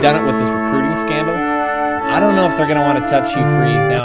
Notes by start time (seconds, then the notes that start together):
0.00 A3 E4 A4 C#5
1.32 D4 F#5
1.99 C#4 E4 A5
2.68 D4
2.99 E4 F5
3.32 D3 F4 D5
3.69 G4